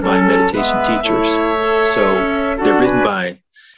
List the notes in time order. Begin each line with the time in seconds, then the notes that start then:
0.00 F#3 C#4 A4
0.52 G#3 B3 B4 E5
1.02 A3 E4 C#5
1.59 A4
2.10 C#4
2.57 D4 F#4 A4 F#5
2.83 B4 G#5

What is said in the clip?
by meditation teachers. So they're written by